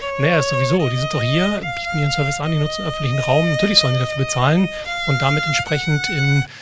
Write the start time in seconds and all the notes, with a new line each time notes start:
0.00 C#5
0.79 D#5
1.61 F5
2.42 D#5
4.85 F5
5.65 F#5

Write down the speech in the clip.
naja, ist sowieso, die sind doch hier, bieten ihren Service an, die nutzen öffentlichen Raum, natürlich sollen die dafür bezahlen und damit entsprechend in,